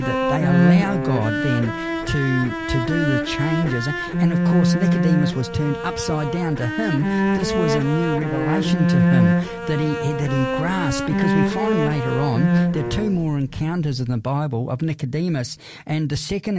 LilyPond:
\new Staff \with { instrumentName = "cello" } { \time 4/4 \tempo 4 = 146 c'4 f4 c4 d'4 | e'4 f'4 e'4 d'4 | e'4 f'4 f2~ | f4 ais2. |
dis'4 g4 a4 ais4 | dis4 f2 ais4~ | ais4 c'4 cis'4 g4 | a4 ais4 f4 ais,4 | }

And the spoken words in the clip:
that they allow God then to to do the changes. And of course, Nicodemus was turned upside down to him. This was a new revelation to him that he that he grasped because we find later on there are two more encounters in the Bible of Nicodemus, and the second